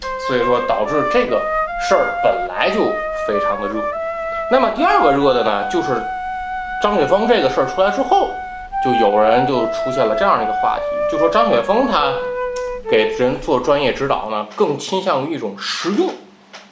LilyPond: \new Staff \with { instrumentName = "flute" } { \time 4/4 \tempo 4 = 145 c''2 d''4 dis''4 | f''2 dis''2 | d''8 cis''8 d''8 e''2 f''8~ | f''8 fis''2.~ fis''8~ |
fis''1~ | fis''4 g''4 fis''4 e''4~ | e''4 fis''4 d''2 | cis''4 b'2 a'4 | }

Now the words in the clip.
所以说导致这个事儿本来就非常的热。那么第二个热的呢，就是张雪峰这个事儿出来之后，就有人就出现了这样的一个话题，就说张雪峰他给人做专业指导呢，更倾向于一种实用。